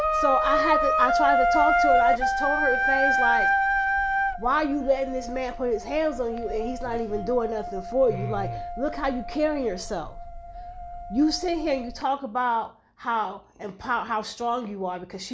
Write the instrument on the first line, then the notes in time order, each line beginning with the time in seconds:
flute
0.00 D#5
1.07 F5
2.20 G5
4.33 F5